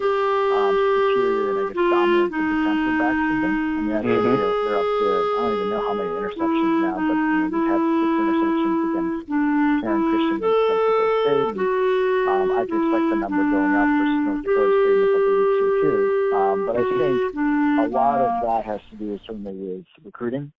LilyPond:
\new Staff \with { instrumentName = "clarinet" } { \time 4/4 \tempo 4 = 104 g'2. f'4 | dis'2. gis'4~ | gis'2. e'4 | dis'4 e'2. |
d'4 e'4 a'2 | fis'2 e'4 d'4~ | d'4 g'2.~ | g'4 fis'4 d'4 ais4 | }